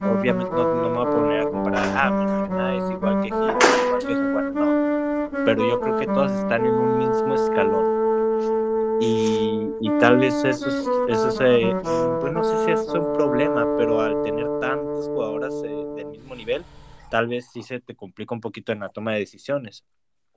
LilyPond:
\new Staff \with { instrumentName = "bassoon" } { \time 4/4 \tempo 4 = 119 g8 fis8 e4 d4 g,4 | g4 fis4 g8 a8 b4 | cis'4 d'4. cis'8 b8 a8 | g4 a2.~ |
a2.~ a8 d'8~ | d'4 cis'8 b8 a8 gis8 fis8 e8~ | e8 a4 d2~ d8~ | d1 | }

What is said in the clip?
Obviamente no, no, me voy a poner a comparar, ah, Mena es igual que Hit, igual que San Juan, no. Pero yo creo que todas están en un mismo escalón. Y, y tal vez eso es, eso es bueno, no sé si eso es un problema, pero al tener tantas jugadoras eh, del mismo nivel, tal vez sí se te complica un poquito en la toma de decisiones.